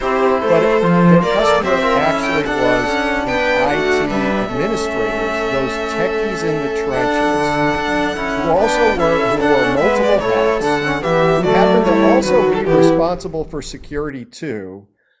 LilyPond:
<<
  \new Staff \with { instrumentName = "violin" } { \time 4/4 \tempo 4 = 147 c''2. d''4 | e''4. g''8 fis''2 | g''4 fis''4 e''2~ | e''1~ |
e''4 fis''2.~ | fis''4 g''4 e''4 fis''4 | e''8 d''8 cis''4 fis''4 e''4 | d''4 cis''4 b'8. a'16 g'4 | }
  \new Staff \with { instrumentName = "viola" } { \time 4/4 g'4 a'2 ais'8 d''8 | c''8 ais'8 a'2. | b'4 fis'4 b'4 a'4~ | a'1~ |
a'1~ | a'4 b'4 a'2 | b'4 a'2 g'4 | fis'4 e'4 fis'4 e'4 | }
  \new Staff \with { instrumentName = "trombone" } { \time 4/4 e'2 f'4. a'8 | g'8 f'8 e'4 d'2~ | d'2. cis'4~ | cis'1~ |
cis'4 d'2. | e'4 d'4 e'4 d'8 cis'8 | b4 e'4 d'8 cis'8 b4 | a2 fis4 b4 | }
  \new Staff \with { instrumentName = "cello" } { \time 4/4 c'4 a4 f4 ais4 | c'4 cis'4 d'4 cis'4 | b4 a4 g4 a4~ | a1~ |
a4 d'4 d4 d'4 | cis'4 b4 cis'4 d'4 | gis4 a4 d4 e4 | fis4 g4 dis4 e4 | }
>>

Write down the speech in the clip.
But it, their customer actually was the IT administrators, those techies in the trenches, mm-hmm. who also were who wore multiple hats, who happened to also be responsible for security too,